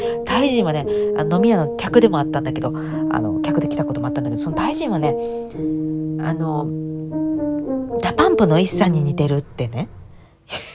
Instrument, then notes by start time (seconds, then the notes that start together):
tuba
0.00 A#3
0.29 B3
0.54 A#3
0.83 G#3
1.34 A#3
1.87 D#3
2.91 D#4
3.42 D4
4.51 D#4
5.01 A#3
5.54 D#3
7.11 D#4
7.37 D4
7.66 C4
7.90 A#3
8.15 A3
8.72 F3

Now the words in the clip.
タイ人はね、あの飲み屋の客でもあったんだけど、あの、客で来たこともあったんだけど、そのタイ人はね、あの、DA PUMP の ISSA に似てるってね。